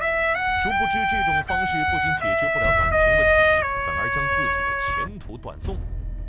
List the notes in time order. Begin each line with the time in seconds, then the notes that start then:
0.00 E5
0.35 F#5
0.70 G5
1.48 F#5
2.20 E5
2.91 D#5
3.62 C#5